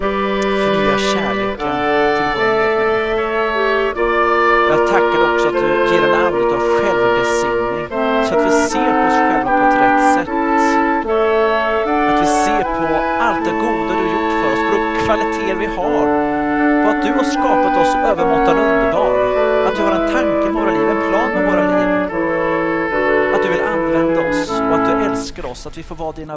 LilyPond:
<<
  \new Staff \with { instrumentName = "flute" } { \time 4/4 \tempo 4 = 76 d''2 fis''4 e''4~ | e''4 d''2 c''4 | d''2 e''4 fis''4 | g''4 a''4 e''4 fis''4 |
gis''4 a''2. | fis''2 g''4 fis''8 e''8 | d''4 e''8 d''8 cis''4 d''4 | cis''4 b'2 a'4 | }
  \new Staff \with { instrumentName = "oboe" } { \time 4/4 b'2 d''2 | cis''4 d''4 ais'4 c''4 | ais'2 c''8 ais'8 a'4 | g'4 a'4 cis''4 d''8 cis''8 |
b'4 cis''2. | a'2 b'4 cis''4 | b'2 a'4. gis'8 | a'2~ a'8 gis'8 e'4 | }
  \new Staff \with { instrumentName = "clarinet" } { \time 4/4 g'2 a'2~ | a'8 g'8 f'2.~ | f'2 c'8 d'8 dis'4 | d'4 e'4 a'2 |
e'1 | d'2. cis'4 | fis'4 e'2 d'4 | e'4 fis'4 e'8. d'16 cis'4 | }
  \new Staff \with { instrumentName = "bassoon" } { \time 4/4 g2 d4 a4~ | a4 ais2 a4 | ais2 a8 ais8 c'4 | b4 cis'4 a4 d'4 |
e'4 a2. | d4 d'8 cis'8 b4 ais4 | b8 a8 gis4 a8 gis8 fis4 | e4 d4 e4 a,4 | }
>>